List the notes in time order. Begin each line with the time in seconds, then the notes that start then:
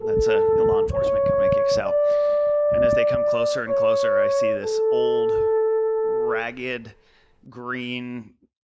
0.00 A4
0.90 C#5
1.83 D5
3.66 C#5
4.62 A4